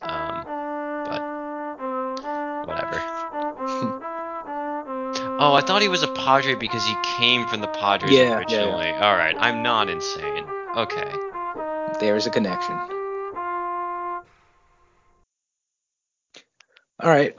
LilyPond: \new Staff \with { instrumentName = "trombone" } { \time 4/4 \tempo 4 = 135 e'4 d'2. | c'4 d'4 e'4. d'8 | c'4 e'4 d'4 c'4~ | c'2. f'4~ |
f'4 dis'4 f'4 dis'4~ | dis'4 d'4 g'4 gis'8 g'8 | f'8 gis'8 g'8 f'8 dis'2 | f'4 g'4 f'2 | }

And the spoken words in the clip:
Um, but whatever. oh, I thought he was a Padre because he came from the Padres Yeah, yeah, yeah. originally. All right, I'm not insane. Okay. There's a connection. All right.